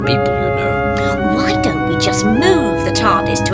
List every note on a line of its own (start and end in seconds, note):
0.00 1.21 C#4
0.00 1.18 G#4
0.00 1.76 C#5
0.00 1.17 F5
1.17 2.36 D#4
1.17 2.35 F#4
1.17 2.34 F#5
1.78 3.52 B4
2.34 3.52 E4
2.34 2.93 E4
2.34 3.51 G#5
2.93 3.52 D#4